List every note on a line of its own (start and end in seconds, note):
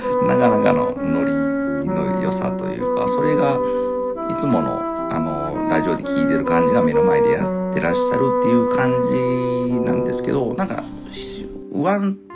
0.00 0.92 B3
0.94 1.85 C#4
1.85 2.77 F#3
2.77 4.14 B3
4.14 5.52 E4
5.52 5.98 D#4
6.02 6.42 C#4
6.42 6.89 B3
6.91 7.38 A#3
7.38 7.84 F#3
7.84 9.68 B3
9.68 10.60 B2